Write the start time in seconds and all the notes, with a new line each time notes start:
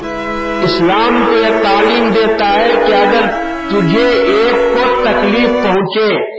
0.00 G#3 E4 B4 E5
0.81 A3 A4 C#5
2.47 D4 G#4 B4
2.89 B3
3.29 C#4 E4 E5
4.11 A#3 F#4
4.95 B3 D5